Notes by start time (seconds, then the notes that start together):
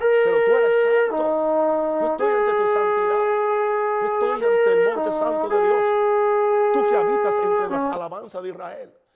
0.00 A#4
1.10 D#4
2.19 G#4
4.40 A#4
4.95 D#4
5.49 G#4
7.68 C#4